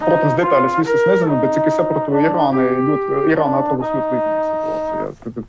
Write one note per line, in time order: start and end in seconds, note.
0.00 0.41 D#4
0.42 0.84 F4
0.85 1.27 A#4
1.27 2.10 D#4
2.10 2.51 D4
2.51 3.36 G4
3.36 3.78 D4
3.81 5.07 D#4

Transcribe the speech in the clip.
protams, detaļas visas nezinu, bet cik es saprotu, Irāna, ļoti, Irāna atrodas ļoti līdzīga situācija. Ja.